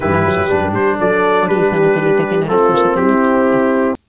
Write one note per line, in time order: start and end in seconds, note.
0.00 0.25 E3
0.00 0.49 E4
0.00 0.98 G4
0.00 0.73 B4
0.25 0.48 F#3
0.48 0.98 G3
0.48 2.47 D4
0.74 0.99 C5
0.98 1.48 F#3
0.98 1.48 A4
0.98 1.47 D5
1.47 2.47 G3
1.47 2.48 G4
1.47 2.47 B4
2.48 2.73 A3
2.48 3.95 C4
2.48 2.98 F4
2.48 2.96 A4
2.73 2.98 A#3
2.96 3.95 C4
2.96 3.95 E4
2.96 3.95 G4